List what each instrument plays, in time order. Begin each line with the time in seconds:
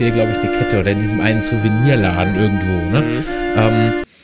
0.00 cello D4, viola F4, violin A#4 F5
0.82 cello D#4, viola D#4, violin G5
1.61 cello D#3
2.44 cello D#4
3.25 cello D4, viola F4, violin F5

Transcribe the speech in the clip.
ihr, glaube ich, eine Kette oder in diesem einen Souvenirladen irgendwo. Ne? Mhm. Ähm,